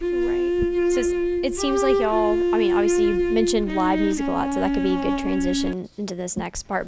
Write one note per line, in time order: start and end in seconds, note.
0.01 1.57 F4
1.57 2.09 G4
2.10 3.67 F4
3.67 4.17 D#4
4.17 5.73 C#4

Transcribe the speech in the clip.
Right. So it seems like y'all, I mean, obviously you mentioned live music a lot, so that could be a good transition into this next part.